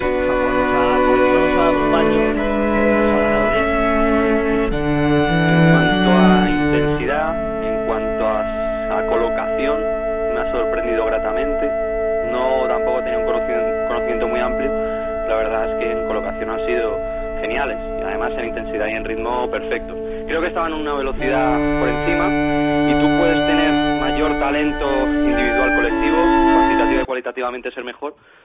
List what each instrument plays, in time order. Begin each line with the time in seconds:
0.00 cello B3, viola D4, violin F#4 B4
1.78 cello A3
2.34 cello G#3, violin B4 E5
3.52 cello A3, viola C#4, violin A4
4.70 cello D3, viola D4, violin F#5
5.28 cello E3
5.90 cello F#3
6.47 cello D3
7.05 cello A3, viola C#4, violin E5
21.17 cello D3, viola D4, violin F#5
24.71 cello D4
25.31 violin G5
25.87 cello C#4, viola E4, violin A5